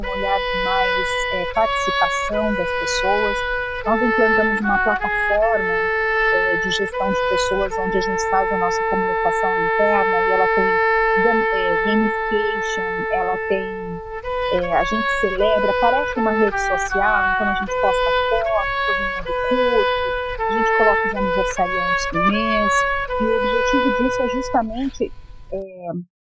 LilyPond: \new Staff \with { instrumentName = "oboe" } { \time 4/4 \tempo 4 = 78 b'2 cis''4 b'4~ | b'4 a'4 fis'8 gis'8 a'4~ | a'4 b'4 a'2~ | a'1~ |
a'2~ a'8 b'8 cis''4 | b'4 a'8 g'8 fis'4 b'4 | cis''4 b'4. a'4 b'8 | cis''8. d''16 cis''4 b'2 | }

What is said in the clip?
um olhar de mais é, participação das pessoas. Nós implantamos uma plataforma é, de gestão de pessoas onde a gente faz a nossa comunicação interna e ela tem é, gamification, ela tem é, a gente celebra, parece uma rede social, então a gente posta foto, todo mundo curte, a gente coloca os aniversariantes do mês, e o objetivo disso é justamente é,